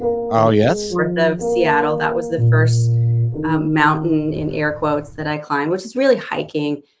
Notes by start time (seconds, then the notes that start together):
0.00 A#3
0.45 G#3
0.90 F3
1.40 A#3
2.37 A#2
3.34 D#3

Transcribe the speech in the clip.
Oh yes, north of Seattle. That was the first um, mountain in air quotes that I climbed, which is really hiking.